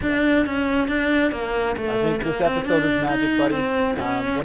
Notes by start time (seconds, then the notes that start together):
0.02 D4
0.46 C#4
0.88 D4
1.31 A#3
1.76 A3
2.22 A#3
2.44 C4
2.64 D4
3.07 D#4
3.50 C4
3.99 C#4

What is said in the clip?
of love can be magic. I think this episode was magic, buddy. Um, what